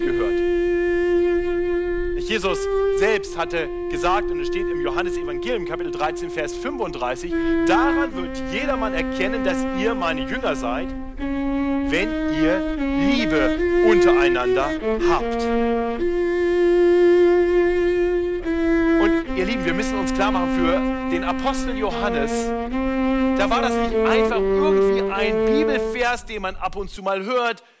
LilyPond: \new Staff \with { instrumentName = "viola" } { \time 4/4 \tempo 4 = 74 f'2. g'4 | f'1~ | f'4 e'4 c'2~ | c'4.~ c'16 cis'4 dis'4 cis'16~ |
cis'16 dis'8 f'4 fis'16 dis'16 a16 f'16 ais4 f'16~ | f'2~ f'8. e'4 c'16~ | c'2. ais4 | c'4 ais8 a8 g4 a4 | }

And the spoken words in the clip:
gehört. Jesus selbst hatte gesagt, und es steht im Johannesevangelium Kapitel 13, Vers 35, daran wird jedermann erkennen, dass ihr meine Jünger seid, wenn ihr Liebe untereinander habt. Und ihr Lieben, wir müssen uns klar machen, für den Apostel Johannes, da war das nicht einfach irgendwie ein Bibelvers, den man ab und zu mal hört,